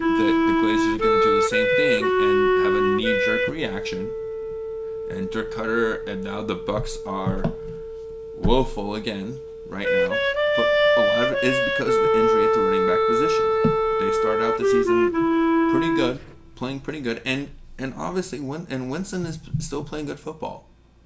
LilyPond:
\new Staff \with { instrumentName = "clarinet" } { \time 4/4 \tempo 4 = 119 e'2 a'4 b'4 | fis'2 b'4 a'4~ | a'1~ | a'1~ |
a'2.~ a'8 b'8 | cis''8 d''2 cis''4 a'8~ | a'1~ | a'4 g'8 f'8 e'2 | }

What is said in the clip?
that the Glazers are going to do the same thing and have a knee jerk reaction. And Dirk Koetter and now the Bucs are woeful again right now. But a lot of it is because of the injury at the running back position. They started out the season pretty good, playing pretty good, and and obviously Win- and Winston is still playing good football.